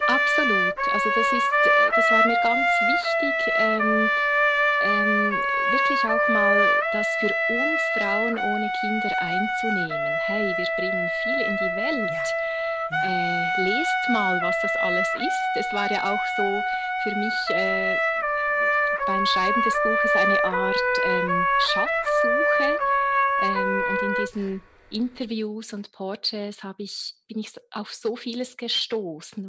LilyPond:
\new Staff \with { instrumentName = "trumpet" } { \time 4/4 \tempo 4 = 79 d''4 cis''4 d''8 e''8 f''4 | e''4 d''2 cis''4 | d''4 e''2 fis''4~ | fis''4 e''2.~ |
e''4 fis''2 e''4 | fis''2. e''4 | d''4 cis''4 d''4 b'4 | cis''8 d''16 e''16 d''4 cis''4 b'4 | }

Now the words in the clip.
absolut. Also das ist, das war mir ganz wichtig. Ähm, ähm, wirklich auch mal das für uns Frauen ohne Kinder einzunehmen. Hey, wir bringen viel in die Welt. Ja. Ja. Äh, lest mal, was das alles ist. Es war ja auch so für mich äh, beim Schreiben des Buches eine Art ähm, Schatzsuche. Ähm, und in diesen Interviews und Porträts habe ich, bin ich auf so vieles gestoßen,